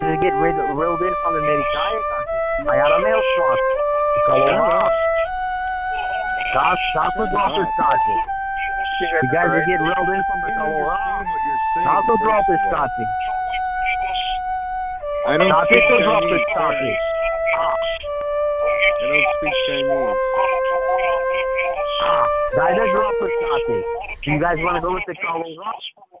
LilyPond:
\new Staff \with { instrumentName = "flute" } { \time 4/4 \tempo 4 = 80 g'4 d''2 e''8 d''8 | c''4 d''4 e''4 fis''4~ | fis''2 a''4 g''4~ | g''2. a''4~ |
a''8 g''8 fis''2. | d''2 e''2 | d''2 c''2~ | c''4 d''4 c''8. ais'4~ ais'16 | }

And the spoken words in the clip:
get rid, reeled in from the Medicaya copy. I had a mail swap. Aloha. Stop, stop with drop this copy. You guys are getting reeled in from the Aloha. Stop with drop this copy. I don't Stop speak it to drop this Chinese. Copy. Ah. I don't speak Chinese. Ah, guys, are drop this copy. You guys want to go with the Aloha?